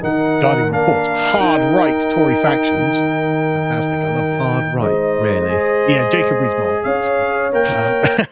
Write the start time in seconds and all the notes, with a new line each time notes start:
0.00 D#3 D#4 A#4 F#5
0.70 A#3 D4 F5
1.38 D#4 G5
2.75 D#3
4.79 G#3 C5 D#5
5.48 G#4
6.83 C#4 C#5 F5
7.52 A#3 A#4 G5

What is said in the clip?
Guardian reports, hard right Tory factions. Fantastic. I love the Hard it. right, really. Yeah, Jacob Rees-Mogg, basically. Um,